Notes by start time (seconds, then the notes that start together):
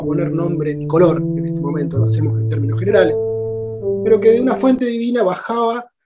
0.00 D3
0.98 E3
1.94 A2
2.87 A3
3.81 G3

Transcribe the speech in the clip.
a poner nombre ni color en este momento, lo hacemos en términos generales, pero que de una fuente divina bajaba